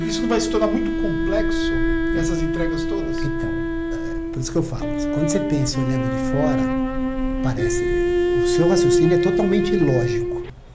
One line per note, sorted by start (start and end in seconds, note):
0.00 4.74 E4
4.80 5.71 D4
5.71 7.58 C4
7.58 10.44 F4